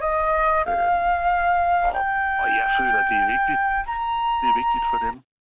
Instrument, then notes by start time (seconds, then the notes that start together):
flute
0.00 D#5
0.65 F5
1.93 G5
3.85 A#5